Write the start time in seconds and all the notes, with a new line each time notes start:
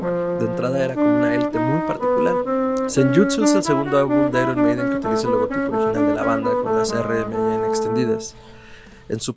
0.00 F3
0.94 D4
1.52 D#4
1.99 B3
2.44 C4
2.95 C#4
3.39 D4
3.64 E4
3.85 F#4
4.07 D4
4.31 E4
4.55 D4
4.76 C#4
5.03 A3
5.23 B3
5.49 C#4
5.70 A3
5.94 D4
6.20 C#4
6.41 B3
6.64 A3
6.87 G#3
7.31 A3